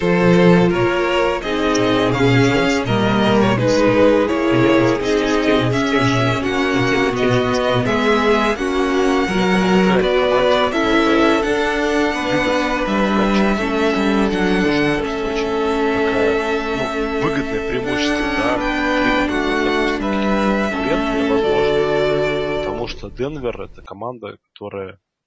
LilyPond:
<<
  \new Staff \with { instrumentName = "violin" } { \time 4/4 \tempo 4 = 84 c''4 cis''4 dis''4 f''4 | dis''8. cis''16 b'4 cis''4 dis''4 | e''4 fis''4 dis''4 e''4 | fis''2 d''4 e''4 |
fis''2 e''2 | fis''4 e''2.~ | e''4 fis''4 g''4 fis''4 | e''2 d''2 | }
  \new Staff \with { instrumentName = "violin" } { \time 4/4 a'4 ais'4 gis'2 | ais'4 gis'2.~ | gis'4 fis'2 gis'4 | fis'4 ais'4 b'4 a'4~ |
a'4 b'2 a'4~ | a'1~ | a'2 b'4 fis'4 | b'4 a'2. | }
  \new Staff \with { instrumentName = "viola" } { \time 4/4 f'2 dis'4 cis'4 | ais4 dis'4 e'4 dis'4 | cis'2 b2 | cis'4 fis'2 e'4 |
d'2. cis'4 | d'4 cis'2.~ | cis'4 d'2.~ | d'4 cis'4 fis'2 | }
  \new Staff \with { instrumentName = "cello" } { \time 4/4 f4 ais4 c'4 cis'4 | g4 gis4 ais4 c'4 | cis'4 ais4 b4 gis4 | ais4 fis4 b4 cis'4 |
d'4 b4 g4 a8 g8 | fis8 d8 a2.~ | a4 d'8 cis'8 b4 a4 | g4 a4 d2 | }
>>